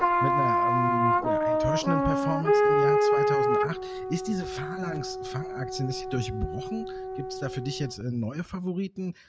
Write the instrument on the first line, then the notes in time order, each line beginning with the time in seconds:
trombone
0.00 F4
1.23 D#4
1.83 C#4
2.45 G#4
3.68 F#4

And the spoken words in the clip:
mit einer ähm, enttäuschenden Performance im Jahr 2008. Ist diese Phalanx Fangaktien, ist sie durchbrochen? Gibt es da für dich jetzt äh, neue Favoriten?